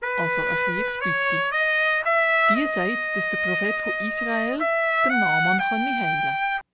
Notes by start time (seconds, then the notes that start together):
0.01 B4
1.00 C#5
1.51 D#5
2.04 E5
2.55 D#5
4.59 E5
5.10 F#5
5.59 G5